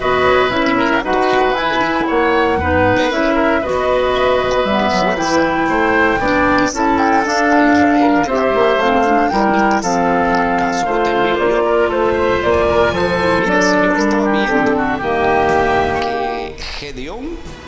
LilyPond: <<
  \new Staff \with { instrumentName = "flute" } { \time 4/4 \tempo 4 = 116 dis''4 e''4 fis''4 gis''4 | fis''2 e''4 dis''4~ | dis''4 e''4 g''2~ | g''4 a''8 g''8 f''2 |
e''4 f''4 g''4 f''4~ | f''2 d''4 c''4 | d''4 c''4 d''4 ais'4 | a'4 g'2. | }
  \new Staff \with { instrumentName = "oboe" } { \time 4/4 b'4. ais'8 b'2 | cis''4 b'4. ais'8 b'4~ | b'2. c''4 | d''4 a'2~ a'8 ais'8 |
c''2 ais'4 a'4~ | a'4 c''4. ais'8 a'8 c''8~ | c''8 ais'8 a'2~ a'8 g'8~ | g'8 fis'8 g'2. | }
  \new Staff \with { instrumentName = "clarinet" } { \time 4/4 fis'4 e'4 fis'4 e'4~ | e'4 dis'4 e'4 fis'4~ | fis'4 b4 e'2 | d'4 e'4 d'2 |
g'4 c'8 d'8 e'4 c'4~ | c'4 f'2.~ | f'4. e'8 d'2 | c'4 ais2. | }
  \new Staff \with { instrumentName = "bassoon" } { \time 4/4 b4 cis'4 dis'4 e'4 | ais4 b4 cis'4 b4~ | b4 g8 fis8 e4 a4 | b4 cis'4 d'2 |
c'8 ais8 a4 g4 f4~ | f4 a4 ais4 a4 | ais4 f4 fis4 g4 | d4 dis2. | }
>>